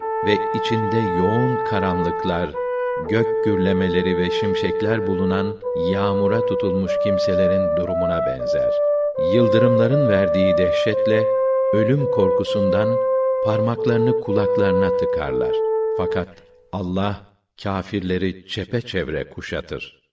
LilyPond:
\new Staff \with { instrumentName = "horn" } { \time 4/4 \tempo 4 = 118 a'1~ | a'4 b'4 a'2~ | a'2. b'4~ | b'4. d''2 e''8~ |
e''8 d''4. c''4. d''8~ | d''4. c''2 b'8~ | b'8 c''2~ c''8 a'4 | b'2 a'2 | }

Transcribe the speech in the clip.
ve içinde yoğun karanlıklar, gök gürlemeleri ve şimşekler bulunan yağmura tutulmuş kimselerin durumuna benzer. Yıldırımların verdiği dehşetle ölüm korkusundan parmaklarını kulaklarına tıkarlar. Fakat Allah kâfirleri çepeçevre kuşatır.